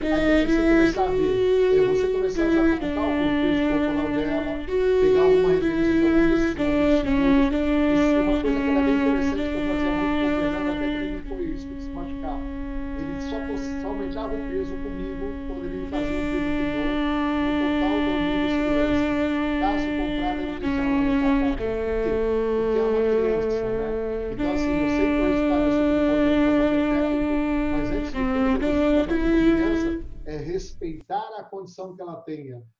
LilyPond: \new Staff \with { instrumentName = "viola" } { \time 4/4 \tempo 4 = 64 dis'8 e'8 fis'4. e'8 d'4~ | d'4 fis'4 e'4 d'8 cis'8 | d'4 cis'4 d'2 | cis'1~ |
cis'4 d'2.~ | d'2 cis'4 a4~ | a2 d'2~ | d'2 c'8 d'8 e'4 | }